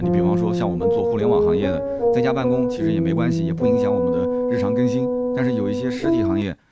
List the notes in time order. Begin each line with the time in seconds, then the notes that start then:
0.01 F3
0.80 A#3
1.19 G#3
1.61 C#4
1.99 A#3
2.39 B3
2.78 E3
3.59 B3
6.03 E4